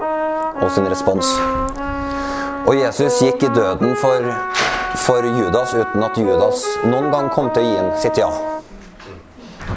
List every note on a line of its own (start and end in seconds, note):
0.00 0.54 D#4
0.54 1.15 C#4
1.16 1.74 C4
1.74 2.95 C#4
2.99 3.38 B3
3.38 3.79 C#4
3.81 4.21 G#4
4.21 6.20 F#4
6.20 6.61 B3
6.62 7.01 G#4
7.01 7.17 F#4
7.17 7.37 E4
7.43 8.64 D#4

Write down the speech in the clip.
og sin respons. Og Jesus gikk i døden for, for Judas uten at Judas noen gang kom til å gi ham sitt ja.